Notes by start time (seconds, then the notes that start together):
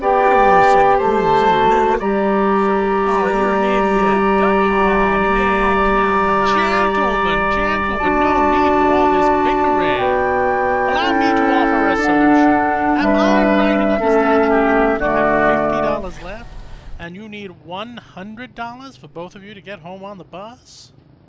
0.00 B3 G4 D5 G5
0.97 A3 C5 A5
1.49 F#4
1.98 G3 G4 D5 A#5
7.97 D4 F#4 A5
9.97 B3 G5
10.99 C#4 E4 A4
11.96 D4 F#5
13.00 G3 B4 E5
13.99 A3 C#4 A4
14.49 G4
14.97 D3 F#4 D5
15.03 A3